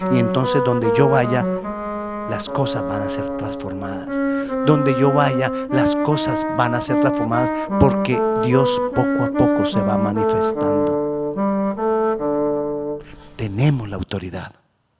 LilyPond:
\new Staff \with { instrumentName = "bassoon" } { \time 4/4 \tempo 4 = 148 fis4 b4 ais4 gis8 fis8 | gis2 cis2~ | cis2 cis'4 c'4~ | c'2 d'4 dis'4~ |
dis'4 d'4 dis'4 g4 | a4 b4 cis'4 d'4 | g4 a4 d2 | g4 a4 d2 | }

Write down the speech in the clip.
y entonces donde yo vaya las cosas van a ser transformadas. Donde yo vaya, las cosas van a ser transformadas porque Dios poco a poco se va manifestando. Tenemos la autoridad,